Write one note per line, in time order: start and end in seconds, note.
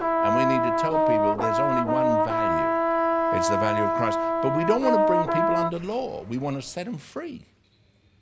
0.00 0.91 E4
0.91 1.37 D#4
1.41 1.86 E4
1.86 2.29 D#4
2.29 4.80 E4
4.81 5.27 D#4
5.27 5.72 E4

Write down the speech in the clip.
And we need to tell people there's only one value it's the value of Christ. But we don't want to bring people under law, we want to set them free.